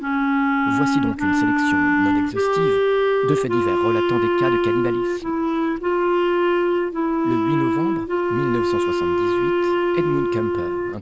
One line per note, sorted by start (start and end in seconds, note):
0.00 1.15 C#4
1.17 2.32 D4
2.33 3.47 G4
3.47 5.20 F4
5.20 5.78 E4
5.81 6.92 F4
6.92 8.07 E4
8.07 10.95 F4